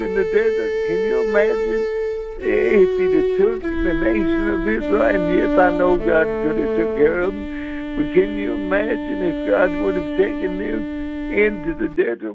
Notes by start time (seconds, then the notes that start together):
0.00 A4
2.40 F#4
3.62 E4
4.79 D4
5.99 A3
7.20 D4